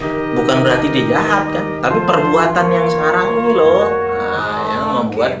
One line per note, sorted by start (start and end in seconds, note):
0.00 1.89 D#3
0.00 1.88 G4
0.00 1.89 A#4
0.00 1.85 D#5
1.88 2.53 F3
1.88 3.78 F4
1.88 2.52 A4
1.88 2.51 C5
2.52 4.41 A#3
2.52 4.41 A#4
2.52 4.41 C#5
3.78 4.41 F#4